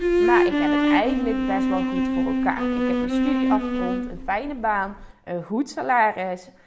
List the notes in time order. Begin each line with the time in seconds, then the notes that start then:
0.00 F4
0.50 D4
1.02 C4
2.57 B3
3.08 C4
3.59 B3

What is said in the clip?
Maar ik heb het eigenlijk best wel goed voor elkaar. Ik heb mijn studie afgerond, een fijne baan, een goed salaris.